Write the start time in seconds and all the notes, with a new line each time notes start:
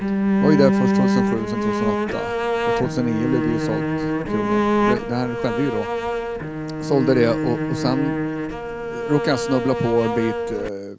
0.00 G3
1.36 G#3
2.11 A#3
2.83 D#3
4.27 G#3
4.96 A#3
6.40 D#3
8.49 A#3